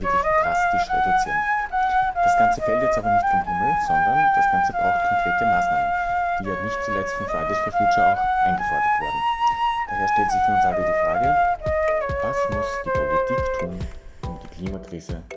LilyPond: \new Staff \with { instrumentName = "flute" } { \time 4/4 \tempo 4 = 140 cis''8 dis''8 f''4 fis''4 gis''4 | fis''4 f''4 dis''4 f''8 g''8 | gis''4 g''2 f''4~ | f''2. cis''4~ |
cis''4 dis''4 f''4 fis''4 | gis''4 ais''2 gis''4 | fis''4 dis''4 f''4 dis''4 | cis''2 c''2 | }